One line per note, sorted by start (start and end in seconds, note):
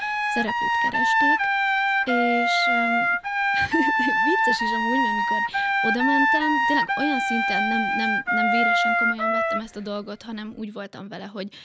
0.00 0.46 G#5
0.46 0.92 A#5
0.93 1.38 A5
1.38 2.07 G5
2.07 3.22 F5
3.23 3.69 G5
3.71 4.58 A5
4.58 5.49 A#5
5.52 5.98 G5
5.98 6.40 A5
6.40 6.86 A#5
6.88 8.25 G5
8.26 9.17 F5
9.18 9.64 E5